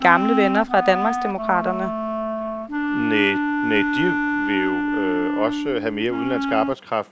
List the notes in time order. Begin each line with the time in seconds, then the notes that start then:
0.00 C4
0.67 B3
1.35 A3
2.68 D4
6.06 C#4